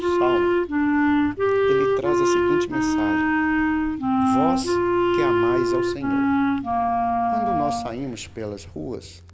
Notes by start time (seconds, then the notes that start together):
0.00 F4
0.67 D4
1.36 G4
2.01 F4
2.67 D#4
3.98 C4
4.63 F4
5.98 C#4
6.62 A#3